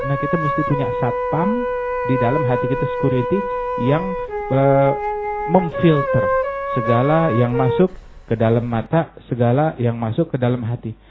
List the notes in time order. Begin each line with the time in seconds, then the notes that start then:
0.00 C#5
0.70 B4
4.27 G#4
5.72 C#5
6.07 C5
6.43 C#5
7.50 A#4